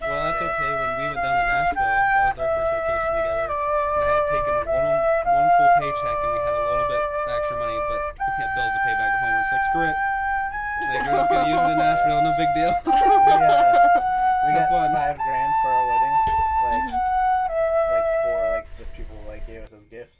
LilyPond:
\new Staff \with { instrumentName = "flute" } { \time 4/4 \tempo 4 = 103 e''2 f''4 g''4 | e''2 d''2 | e''4 f''4 d''2~ | d''2 g''2~ |
g''2 gis''4 f''4~ | f''2 g''4 f''4 | fis''2 a''2~ | a''4 fis''4 e''2 | }